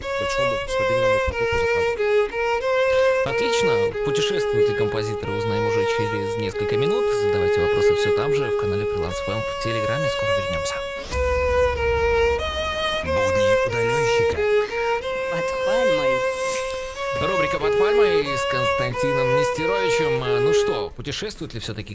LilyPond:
\new Staff \with { instrumentName = "violin" } { \time 4/4 \tempo 4 = 92 cis''4 c''4 ais'4 gis'8 ais'8 | c''4 ais'4 gis'2 | ais'2 gis'2~ | gis'2 cis''2~ |
cis''4 b'4 ais'4 dis''4 | c''4 ais'4 gis'8 ais'8 c''4~ | c''2 cis''4 gis'4 | cis''4 b'4 ais'4 gis'4 | }